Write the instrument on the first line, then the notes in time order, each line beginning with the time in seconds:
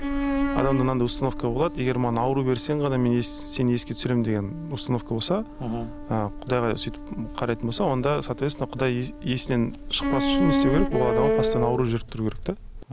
viola
0.00 C#4
0.87 D4
10.01 C#4
10.90 A3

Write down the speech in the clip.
Адамда мынандай установка болады егер маған ауру берсең ғана мен ес, сені еске түсіремін деген установка болса ә, құдайға сөйтіп қарайтын болса онда соответственно құдай ес- есінен шықпас үшін не істеу керек? Ол адамға постоянно ауру жіберіп тұру керек та.